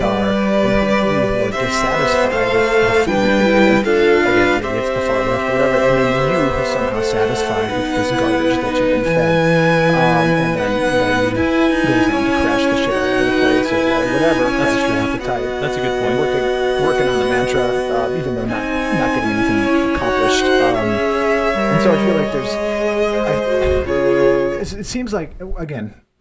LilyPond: <<
  \new Staff \with { instrumentName = "violin" } { \time 4/4 \tempo 4 = 78 d''2 e''4 f''4 | g''4 f''4 e''2~ | e''4 fis''2~ fis''8. gis''16~ | gis''4.~ gis''16 fis''4 gis''4~ gis''16~ |
gis''8. fis''4 gis''2 fis''16~ | fis''1 | gis''2 fis''4 e''4~ | e''8 dis''2~ dis''8 cis''4 | }
  \new Staff \with { instrumentName = "violin" } { \time 4/4 b'2 c''2 | b'4 a'8 b'8 c''2~ | c''2 b'2~ | b'2.~ b'8. cis''16~ |
cis''4~ cis''16 b'4. cis''4 dis''16~ | dis''1~ | dis''4. cis''4 c''8 cis''4~ | cis''2 c''4 gis'4 | }
  \new Staff \with { instrumentName = "viola" } { \time 4/4 g'2. a'4 | d'8 e'8 f'4 g'2~ | g'4 a'4 dis'8 e'8. dis'8 e'16~ | e'4.~ e'16 dis'4 e'4~ e'16~ |
e'8. fis'4 e'2 fis'16~ | fis'1 | dis'4 e'4 fis'4 gis'4 | ais'4 gis'4. fis'8 f'4 | }
  \new Staff \with { instrumentName = "cello" } { \time 4/4 g2 c'8 b8 a4 | g4 d'4 c'2 | b4 a4 b4.~ b16 e16~ | e4.~ e16 b4 e'8 dis'8 cis'16~ |
cis'8. dis'4 e'8 dis'8 cis'4 b16~ | b1 | c'4 cis'4 dis'4 cis'4 | g4 gis2 cis4 | }
>>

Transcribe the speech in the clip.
are and who we who are dissatisfied with the food we've been given. Again, maybe it's the far left or whatever, and then the you who's somehow satisfied with this garbage that you've been fed, um, and then that you goes on to crash the shit all over the place or, or whatever, That's crash true. the appetite. That's a good point. And working working on the mantra, uh, even though not not getting anything accomplished. Um, and so I feel like there's, I. It seems like again